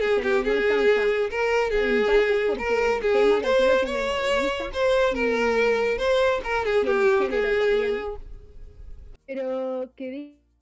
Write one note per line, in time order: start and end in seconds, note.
0.00 0.21 G#4
0.23 0.44 G4
0.44 1.30 G#4
1.30 1.70 A#4
1.70 2.56 G#4
2.58 3.01 A#4
3.02 3.43 G#4
3.43 3.85 C5
3.85 4.71 C#5
4.73 5.14 C5
5.14 5.98 A#4
5.98 6.41 C5
6.43 6.65 A#4
6.65 6.86 G#4
6.86 7.29 G4
7.30 8.16 G#4